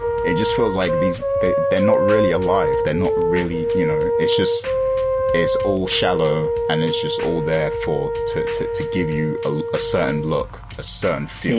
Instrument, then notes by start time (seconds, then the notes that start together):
horn
0.00 A#4
0.86 C5
1.18 C#5
1.76 C5
2.32 A#4
2.91 A4
3.50 A#4
4.63 C5
5.81 A#4